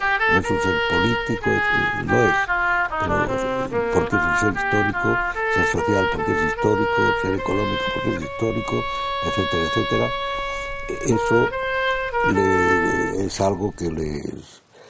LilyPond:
\new Staff \with { instrumentName = "oboe" } { \time 4/4 \tempo 4 = 146 g'8 a'8 ais'2~ ais'8 gis'8~ | gis'4 g'4 f'4 dis'8 d'8 | c'4 ais4 f'4 g'4 | f'4 a'4 ais'4 a'4 |
ais'2 c''2 | cis''1~ | cis''2. ais'4 | c''4. ais'8 a'2 | }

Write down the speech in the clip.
no es un ser político, lo es, pero porque es un ser histórico, ser social porque es histórico, ser económico porque es histórico, etcétera, etcétera, eso es algo que les